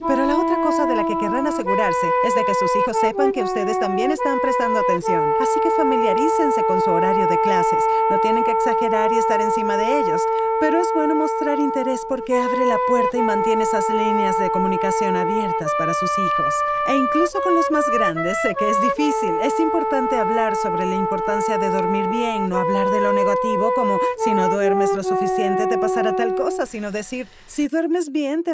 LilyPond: \new Staff \with { instrumentName = "saxophone" } { \time 4/4 \tempo 4 = 72 e'2 b'4. a'16 g'16 | fis'4 b'4 a'2~ | a'1~ | a'2~ a'8. b'4 a'16~ |
a'2~ a'8. d''4~ d''16~ | d''8. cis''8 d''8 e''8 cis''8 a'4~ a'16~ | a'2. b'4~ | b'4 a'8 g'8 fis'2 | }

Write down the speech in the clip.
Pero la otra cosa de la que querrán asegurarse es de que sus hijos sepan que ustedes también están prestando atención. Así que familiarícense con su horario de clases. No tienen que exagerar y estar encima de ellos. Pero es bueno mostrar interés porque abre la puerta y mantiene esas líneas de comunicación abiertas para sus hijos. E con los más grandes sé que es difícil. Es importante hablar sobre la importancia de dormir bien, no hablar de lo negativo como si no duermes lo suficiente te pasará tal cosa, sino decir, si duermes bien te